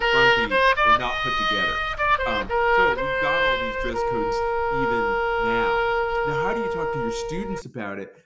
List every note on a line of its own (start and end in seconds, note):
0.00 0.47 A#4
0.50 0.75 C5
0.76 0.99 D5
0.99 1.97 D#5
1.97 2.18 D5
2.18 2.43 C5
2.49 2.96 A#4
2.96 3.93 C5
3.93 7.62 A#4